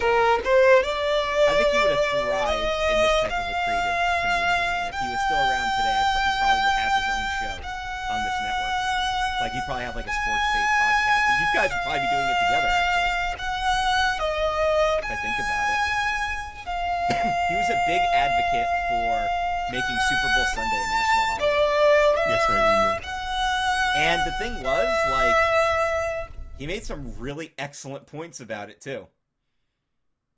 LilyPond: \new Staff \with { instrumentName = "violin" } { \time 4/4 \tempo 4 = 73 ais'8 c''8 d''2 dis''4 | f''2 g''2~ | g''4~ g''16 fis''2~ fis''8.~ | fis''16 gis''2 f''4.~ f''16~ |
f''16 fis''4 dis''4 gis''4.~ gis''16~ | gis''16 f''2.~ f''8. | fis''4 a''4 d''4 e''4 | fis''2 e''2 | }